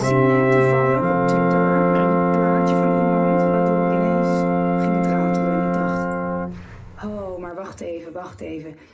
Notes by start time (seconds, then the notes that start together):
0.00 C3 C4 G4 E5
1.00 F3 A4 F5